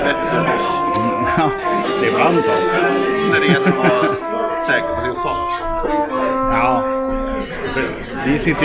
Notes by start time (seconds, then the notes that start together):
0.00 E4
0.46 F4
1.41 G4
1.63 F4
1.85 G4
2.34 A4
2.81 G4
4.20 E4
5.14 F4
5.60 E4
5.86 D4
6.08 C4